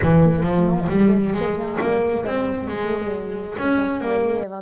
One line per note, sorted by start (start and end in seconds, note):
0.02 0.43 E3
0.43 0.87 F3
0.89 1.33 G3
1.33 1.78 G#3
1.80 2.25 A#3
2.25 2.67 C4
2.67 3.56 G#3
3.58 4.00 C#4
4.00 4.43 A#3